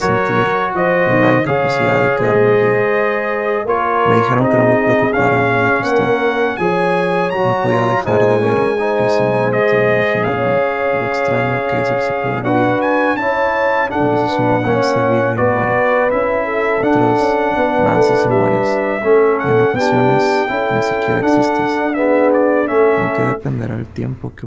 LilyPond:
<<
  \new Staff \with { instrumentName = "trumpet" } { \time 4/4 \tempo 4 = 82 cis''4 dis''4 f''4 dis''4~ | dis''4 cis''4 dis''4 f''4 | fis''4 gis''4 ais''4 gis''4~ | gis''4 dis''4 f''2~ |
f''4 fis''8 gis''8 a''4 fis''4~ | fis''4 d''4 e''4 fis''4~ | fis''4 e''4. fis''8 g''4~ | g''4 fis''4 e''8 d''8 e''4 | }
  \new Staff \with { instrumentName = "horn" } { \time 4/4 ais'4 c''4 cis''4 c''4~ | c''4 ais'4 gis'2 | ais'4 cis''2 c''8 ais'8 | c''2 cis''2~ |
cis''4 b'4 cis''4 a'8 b'8 | cis''4 b'4. a'4. | b'2 a'4 g'4 | a'2 gis'4 a'4 | }
  \new Staff \with { instrumentName = "trombone" } { \time 4/4 fis'2 gis'2~ | gis'4 f'4 dis'4 cis'4~ | cis'4 gis'4 fis'8 f'8 dis'8 cis'8 | dis'4 gis'2.~ |
gis'4 fis'4 e'4 d'4 | cis'4 fis'4 e'4 d'4~ | d'2 cis'4 d'4 | e'4 d'4 b4 cis'4 | }
  \new Staff \with { instrumentName = "tuba" } { \time 4/4 fis4 f8 dis8 cis4 gis4~ | gis4 ais4 c'4 cis'4 | ais4 f4 fis4 gis4~ | gis2 cis'2~ |
cis'4 d'4 cis'4 d'4 | ais4 b4 cis'4 d'8 cis'8 | b8 a8 g4 a4 b4 | cis'4 d'2 a4 | }
>>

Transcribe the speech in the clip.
sentir una incapacidad de quedarme erguido. Me dijeron que no me preocupara y me acosté. No podía dejar de ver ese momento imaginarme lo extraño que es el ciclo de la vida. A veces uno nace, vive y muere. Otras naces y mueres. Y en ocasiones ni siquiera existes. ¿En qué dependerá el tiempo que